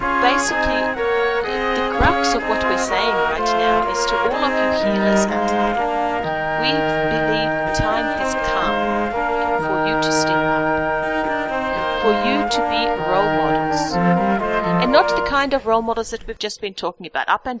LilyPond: <<
  \new Staff \with { instrumentName = "flute" } { \time 4/4 \tempo 4 = 125 cis''4 gis''4 fis''2 | f''4 dis''2 f''4 | cis''4 dis''2 f''4~ | f''4 g''2.~ |
g''2 f''2 | g''1~ | g''4 f''2 g''4~ | g''4 f''4 dis''4 d''4 | }
  \new Staff \with { instrumentName = "oboe" } { \time 4/4 gis'2 cis''4 dis''4 | cis''4 gis'4 ais'4 c''4 | ais'4 gis'4 ais'4 c''4 | ais'1~ |
ais'4 c''2 ais'4~ | ais'1 | c''2 ais'2~ | ais'4 a'8 ais'8 c''8 a'8 ais'4 | }
  \new Staff \with { instrumentName = "trombone" } { \time 4/4 f'4 dis'4 ais'4 gis'4~ | gis'4 dis'8 f'8 fis'4 f'4~ | f'4 dis'2. | d'4 dis'2.~ |
dis'2. d'4 | dis'1~ | dis'2 d'4 dis'4~ | dis'8 d'8 c'4 f'2 | }
  \new Staff \with { instrumentName = "cello" } { \time 4/4 cis'4 c'4 ais4 c'4 | cis'4 c'4 ais4 a4 | ais4 c'4 g4 gis4 | ais4 dis2. |
dis'8 d'8 c'8 ais8 gis4 ais4 | dis2. dis'8 d'8 | c'8 ais8 gis4 ais4 dis4~ | dis4 f8 g8 a8 f8 ais4 | }
>>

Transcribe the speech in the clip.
basically the crux of what we're saying right now is to all of you healers out there. We believe the time has come for you to step up, for you to be role models. And not the kind of role models that we've just been talking about, up and